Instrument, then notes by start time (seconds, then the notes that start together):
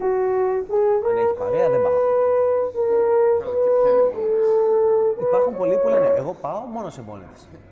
horn
0.00 F#4
0.69 G#4
1.02 A#4
1.37 B4
2.74 A#4
3.45 B4
4.14 A4
5.17 B4
5.53 C#5